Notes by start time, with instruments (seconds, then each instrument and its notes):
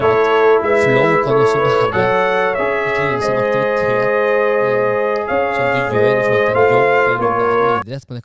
0.00 tuba A3, trombone E4, horn A4, trumpet C#5
0.62 tuba G#3, horn B4, trumpet E5
1.27 tuba A3, horn A4, trumpet C#5
1.58 horn B4
1.91 tuba F#3, trombone A4, horn C#5, trumpet F#5
2.54 tuba C#4, trombone G#4, trumpet E5
3.19 tuba G#3, horn C5, trumpet D#5
5.27 tuba C#4, horn C#5, trumpet F5
5.88 tuba G#3, horn C5, trumpet D#5
6.54 tuba A3, trombone F4, trumpet F5
7.18 tuba A#3, horn A#4, trumpet C#5